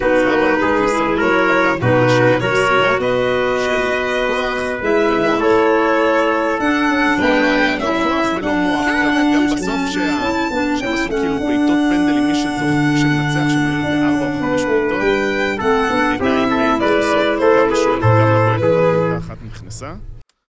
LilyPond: <<
  \new Staff \with { instrumentName = "violin" } { \time 4/4 \tempo 4 = 100 b'2 cis''4 b'4 | cis''4 dis''2. | e''4 cis''2 fis''4 | g''4 e''4 fis''2 |
a''2 g''8 fis''4.~ | fis''1~ | fis''4 g''4 fis''4 e''4 | d''4 c''8 b'8 c''4 b'4 | }
  \new Staff \with { instrumentName = "trumpet" } { \time 4/4 fis'4 gis'4 ais'4 fis'4 | ais'4 b'2.~ | b'4 a'2. | b'4 a'2.~ |
a'1~ | a'1 | b'2 a'4 g'8 a'8 | b'4 a'8 gis'8 a'4 gis'4 | }
  \new Staff \with { instrumentName = "clarinet" } { \time 4/4 dis'4. e'4. dis'4 | fis'1 | e'2. d'4~ | d'4 e'4 d'2 |
cis'8 d'8 e'8 d'8 e'8 cis'8 d'4~ | d'1~ | d'2 c'8 d'8 e'4~ | e'1 | }
  \new Staff \with { instrumentName = "tuba" } { \time 4/4 b8 ais8 gis4 fis4 b,4 | fis4 b2. | gis4 a2 d'8 cis'8 | b4 cis'4 d'2 |
fis4 cis'8 b8 cis'8 a8 d'4~ | d'4 d2 d'8 cis'8 | b8 a8 g4 a8 b8 c'4 | gis4 a4 a,4 e4 | }
>>